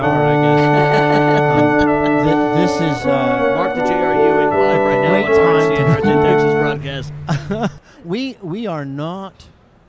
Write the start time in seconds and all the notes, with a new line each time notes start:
0.00 D3 D4 A4 F#5
1.53 D4
1.87 E5
2.26 F#5
2.62 C#4
3.00 B3 C#4 C#5
3.38 A#3
3.73 B3 D4
3.80 F#4
4.14 A3
4.50 G3 B4 E5
5.24 A3 C#4 A4
6.02 D3 A3 F#5